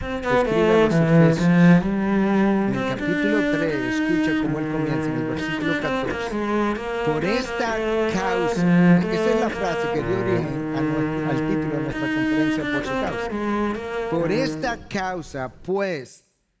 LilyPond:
\new Staff \with { instrumentName = "cello" } { \time 4/4 \tempo 4 = 131 c'8 b8 a4 e4 f4 | g2 c'8 d'4. | dis'4.~ dis'16 dis2 dis'16~ | dis'16 d'8 c'8 ais8 gis4 ais4 c'16~ |
c'16 ais8 a4 ais4 f4 a16~ | a8. ais4 ais,4 dis4~ dis16~ | dis2 dis'4. d'8 | c'8 ais8 gis4 ais4 dis4 | }